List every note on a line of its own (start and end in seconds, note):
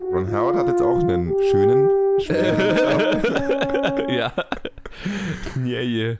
0.00 0.25 F#4
0.26 1.25 F4
1.25 2.25 G4
2.25 3.24 D#4
3.24 4.24 C#4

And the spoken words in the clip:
Ron Howard hat jetzt auch einen schönen, schweren Job. ja. yeah, yeah.